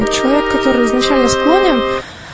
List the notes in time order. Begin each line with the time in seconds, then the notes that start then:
0.00 D#4 G4 A#4 D#5
0.98 C4 C5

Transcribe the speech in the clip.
Вот человек, который изначально склонен